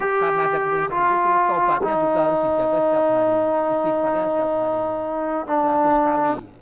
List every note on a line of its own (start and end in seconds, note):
0.00 0.90 G4
0.90 1.81 F4
1.83 5.46 D#4
5.46 6.37 D4